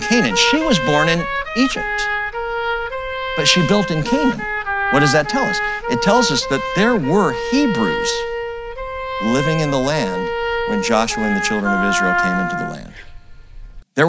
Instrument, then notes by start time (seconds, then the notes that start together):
oboe
0.00 G#4
0.29 A#4
0.60 C5
1.17 C#5
1.45 D#5
1.74 G#4
2.32 A#4
2.90 C5
4.05 A#4
4.38 G#4
4.65 G4
5.24 G#4
5.82 A#4
6.40 C5
7.02 A#4
8.76 C5
9.91 A#4
11.09 G#4
11.63 F4